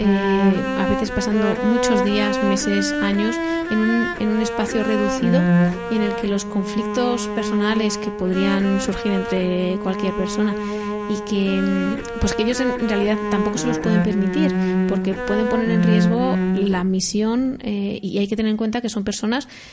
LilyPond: \new Staff \with { instrumentName = "cello" } { \time 4/4 \tempo 4 = 115 g4 c'4 b8 a8 b4 | c'4 d'4 e'4 f'4 | ais4 c'4 f4 ais4 | gis1 |
cis'8 c'8 ais4 gis2~ | gis2 cis'4 ais4 | b8 ais8 gis4 dis8 f8 fis4~ | fis4 b4 f4 fis4 | }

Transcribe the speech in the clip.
a veces pasando muchos días, meses, años en un, en un espacio reducido y en el que los conflictos personales que podrían surgir entre cualquier persona y que mm, pues que ellos en realidad tampoco se los pueden permitir porque pueden poner en riesgo la misión eh, y hay que tener en cuenta que son personas